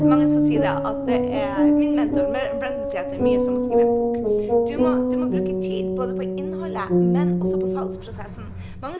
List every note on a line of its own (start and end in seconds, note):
0.00 0.53 D4
0.55 1.06 C#4
1.06 1.32 B3
1.32 1.55 C#4
1.55 2.08 D4
2.12 3.18 C#4
3.19 3.70 B3
3.70 4.22 A#3
4.22 4.48 G#3
4.48 4.75 A#3
4.77 5.30 B3
5.30 6.89 F#3
6.89 7.41 F3
7.41 7.95 F#3